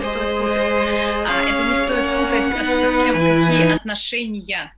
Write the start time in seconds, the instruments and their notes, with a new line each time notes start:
0.00 cello G#3, viola G#4, violin C5 D#5
1.26 cello C#4, violin C#5 F5
1.87 cello A#3, viola C#4, violin F#5
2.50 cello B3, viola D#4, violin B4
3.13 cello E3, violin G#5
3.19 viola E4
3.48 viola D#4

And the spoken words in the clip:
стоит путать? Это не стоит путать с тем, какие отношения